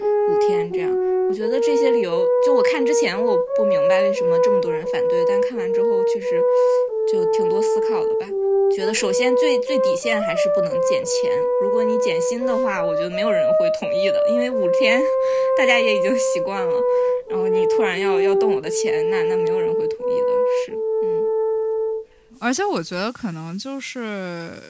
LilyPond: \new Staff \with { instrumentName = "horn" } { \time 4/4 \tempo 4 = 87 gis'4 fis'4 ais'4 b'4 | ais'8 b'8 cis''4 b'8. ais'16 b'4 | ais'4 b'4 a'2 | g'8. a'16 b'4 c''8 d''16 e''16 d''8 c''8 |
b'2 c''8 d''8 dis''4 | d''4 c''2. | b'4 a'4 g'4 a'4~ | a'4 b'4 a'2 | }